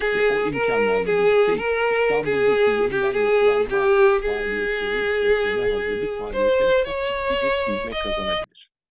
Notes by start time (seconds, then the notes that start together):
0.00 G#4
0.52 A#4
1.05 G#4
1.57 A#4
2.24 G#4
2.91 G4
3.13 G#4
3.70 G4
4.21 G#4
6.33 C5
6.84 C#5
7.91 D#5